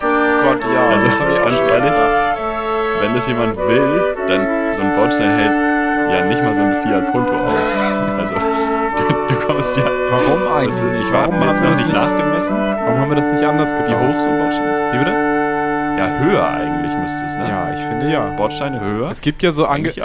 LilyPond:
<<
  \new Staff \with { instrumentName = "flute" } { \time 4/4 \tempo 4 = 101 d''4 cis''4 d''8 e''8 f''4 | e''2 d''4 e''4 | fis''1~ | fis''4 e''2 d''4~ |
d''2 cis''4 b'8 cis''8 | d''4 e''4 fis''2~ | fis''1~ | fis''1 | }
  \new Staff \with { instrumentName = "oboe" } { \time 4/4 g'4 a'4. cis''8 d''4 | cis''2 b'4 a'4~ | a'1 | b'2 a'2 |
b'2 a'4 g'4 | a'4 b'8 a'2~ a'8~ | a'1~ | a'1 | }
  \new Staff \with { instrumentName = "clarinet" } { \time 4/4 d'4 e'4 f'8 g'8 a'4~ | a'2 fis'8 g'8 fis'8 e'8 | d'1~ | d'2 cis'4 fis'4~ |
fis'2~ fis'8 e'8 d'4~ | d'4. cis'8 d'2~ | d'1~ | d'1 | }
  \new Staff \with { instrumentName = "bassoon" } { \time 4/4 ais4 a8 g8 f8 e8 d4 | a2 b4 cis'4 | d'2 d4 d'8 cis'8 | b8 a8 g4 a4 d4 |
b,4 b4 fis4 g4 | fis4 g8 a8 d2~ | d1~ | d1 | }
>>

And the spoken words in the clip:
oh Gott, ja, Also, das habe ich auch ganz schon ehrlich, mal gedacht. wenn das jemand will, dann so ein Bordstein hält ja nicht mal so ein Fiat Punto auf. also, du, du kommst ja. Warum eigentlich das, nicht? Ich war warum, haben wir noch das nicht nicht nachgemessen, warum haben wir das nicht anders wie gebaut? hoch so ein Bordstein ist. Wie bitte? Ja, höher eigentlich müsste es, ne? Ja, ich finde ja. Bordsteine höher. Es gibt ja so ange ja.